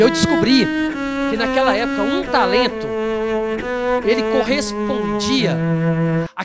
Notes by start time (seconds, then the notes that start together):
0.00 E4
0.48 D#4
0.92 C#4
1.36 C4
1.78 C#4
2.26 B3
2.69 A3
3.61 B3
4.02 A3
4.49 G#3
5.38 E3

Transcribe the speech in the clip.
eu descobri que naquela época um talento ele correspondia a